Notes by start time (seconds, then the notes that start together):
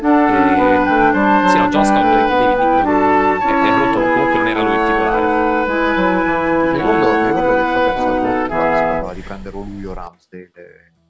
0.00 D4 A4 F#5
0.30 C#4
0.57 B3 B4
0.84 A3 G5
1.12 G3 C5 A5
1.42 F#3
1.71 G3 B4 G5
2.01 A3
2.27 B3 F#5
2.56 E4 G5
2.82 D4 F#4 A4 A5
3.40 C#4 E4 C#5
3.94 B3 G#4 G#5
4.53 A3 C#5 F#5
5.10 D#4 B4
5.66 G#3 E4 G#5
5.96 F#3
6.25 E3
6.76 A3 C#5 F#5
7.34 B3 B4
7.94 B2 D#4
8.23 A4
8.48 E3 B3 G#4 E5